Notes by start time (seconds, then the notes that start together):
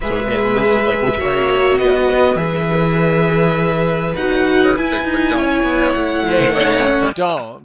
0.01 G#3 G#4 B4 E5
1.17 A#3 F#4 C#5
1.78 B3 B4 D#5
2.35 E3 G#4 E5
4.16 D#4 F#4 F#5
4.76 E4 G#5
5.04 D#4
5.35 C#4 C#5
5.63 B3
5.92 A3 F#5
6.26 C5
6.54 D#4 C#5
6.83 C#4